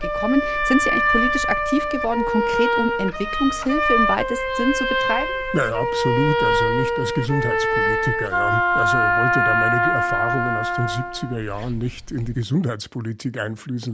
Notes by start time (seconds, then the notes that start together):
0.00 D5
2.11 A#4
3.12 D#5
3.68 D5
4.18 C5
5.72 A#4
7.28 A4
8.30 F4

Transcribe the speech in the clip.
gekommen. Sind Sie eigentlich politisch aktiv geworden, konkret um Entwicklungshilfe im weitesten Sinn zu betreiben? Ja, absolut. Also nicht als Gesundheitspolitiker, ja. Also ich wollte da meine Erfahrungen aus den 70er Jahren nicht in die Gesundheitspolitik einfließen